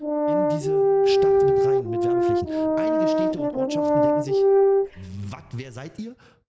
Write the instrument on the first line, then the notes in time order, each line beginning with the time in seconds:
horn
0.00 D4
0.61 G4
1.84 F4
2.44 D#4
3.37 D4
3.53 C4
3.66 D4
4.26 G4